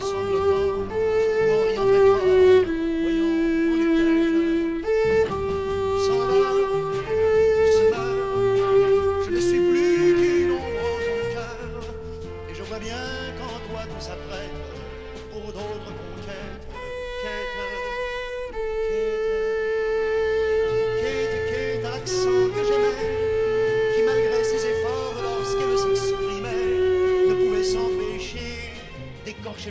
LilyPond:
\new Staff \with { instrumentName = "viola" } { \time 4/4 \tempo 4 = 68 g'4 a'4 g'8 fis'8 e'4~ | e'4. a'8 g'2 | a'4 g'4. f'4. | ais'4 a'2.~ |
a'2. b'4~ | b'4 a'2.~ | a'4 fis'8 gis'8 a'2~ | a'8 g'4. fis'2 | }